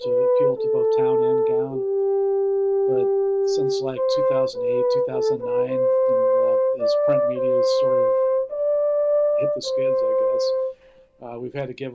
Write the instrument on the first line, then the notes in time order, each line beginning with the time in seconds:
horn
0.00 B4
0.56 A4
1.70 G4
3.94 C5
4.53 B4
5.10 A4
5.39 B4
5.67 C5
6.79 D5
7.35 C5
8.49 D5
9.63 C5